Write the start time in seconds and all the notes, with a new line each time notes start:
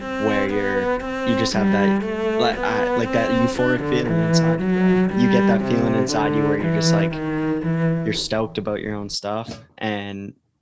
0.00 C4
0.49 B3
1.00 C4
1.53 G3
2.01 A3
2.56 B3
3.03 C4
3.57 D4
3.79 D3
4.08 E3
4.59 F#3
5.10 G3
5.60 C3
6.08 D3
6.62 E3
7.10 D#3
7.63 E3